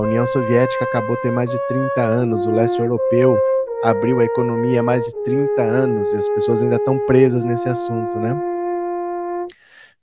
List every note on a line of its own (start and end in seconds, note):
0.01 1.45 C5
1.45 2.19 C#5
2.20 2.93 F4
2.96 3.67 C5
3.67 5.13 A#4
5.13 7.30 G#4
7.30 9.50 F4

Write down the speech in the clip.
União Soviética acabou tem mais de 30 anos, o leste europeu abriu a economia há mais de 30 anos e as pessoas ainda estão presas nesse assunto, né? Em